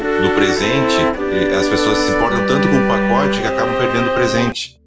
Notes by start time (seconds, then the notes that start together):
0.00 D4 F#4 A4
0.56 C4 E4
1.14 B3 D4 G4 D5
1.71 A4
2.26 G3 G4 B4
3.40 C4 C5 D#5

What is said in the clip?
do presente, as pessoas se importam tanto com o pacote que acabam perdendo o presente.